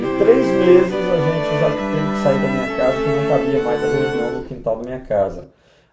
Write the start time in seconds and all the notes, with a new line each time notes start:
0.00 C3 E4 G4 C5
0.88 B3 D4 B4 D5
1.32 A3
1.77 G3 E5
2.64 A3 C#4 A4
3.54 D3 A3 F#5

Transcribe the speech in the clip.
Em três meses a gente já teve que sair da minha casa, que não cabia mais a reunião no quintal da minha casa.